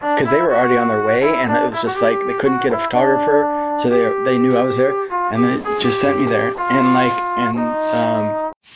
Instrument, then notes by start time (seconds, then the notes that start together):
trombone
0.01 D4
0.24 E4
0.49 F#4
1.22 E4
1.47 D4
1.72 E4
1.85 F#4
1.95 G4
2.45 F#4
2.71 E4
2.93 D4
3.90 G4
5.10 F4
5.34 G4
5.64 G#4
5.82 G4
6.57 F4
7.56 D#4